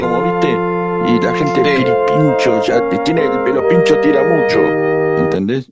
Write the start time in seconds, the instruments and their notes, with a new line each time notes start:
0.00 tuba F3, trombone F4, horn A4, trumpet F5
1.78 tuba A3, horn C5
2.25 trombone D#4
2.67 tuba A#3, trombone C#4, horn A#4
3.13 tuba G#3, trombone C4
3.57 tuba G3, trombone A#3, trumpet D#5
4.04 horn G#4
4.49 tuba D#3, horn G4